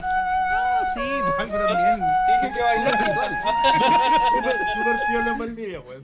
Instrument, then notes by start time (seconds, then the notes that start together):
flute
0.00 F#5
0.96 C#5
1.49 D#5
1.71 F5
1.98 F#5
2.47 G#5
3.43 A#5
4.39 G#5